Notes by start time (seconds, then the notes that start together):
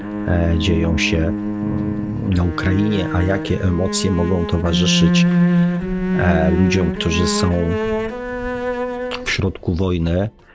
0.00 G#2
2.31 D#3
3.48 G#3
4.64 F3
5.79 F#3
6.95 G#3
7.52 A3
8.09 B3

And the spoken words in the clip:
e, dzieją się na Ukrainie, a jakie emocje mogą towarzyszyć e, ludziom, którzy są w środku wojny,